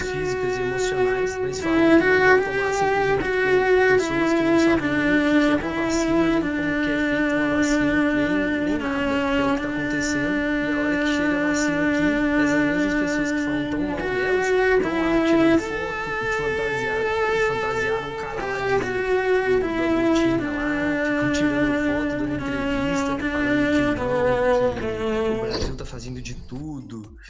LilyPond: \new Staff \with { instrumentName = "cello" } { \time 4/4 \tempo 4 = 75 fis'2 e'8 fis'8 g'4 | fis'4 e'4 d'4 e'4 | d'2. cis'4 | d'1~ |
d'4. fis'4 e'4 a'8~ | a'2. g'8 fis'8~ | fis'8 e'4 d'2~ d'8 | cis'4 d'4 b4 a4 | }